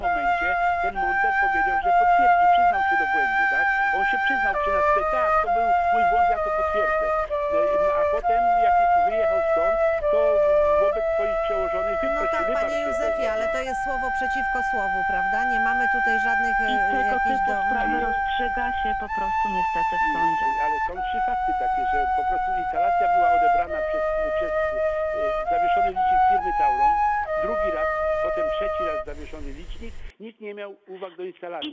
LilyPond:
\new Staff \with { instrumentName = "flute" } { \time 4/4 \tempo 4 = 66 f''4 g''4 f''4 g''4~ | g''4 d''8 dis''8 f''4 dis''4 | d''4 f''4 e''4 d''4 | e''2. g''4~ |
g''1~ | g''4 a''2 fis''4~ | fis''4 f''4 dis''2 | f''8 fis''8 gis''4 dis''2 | }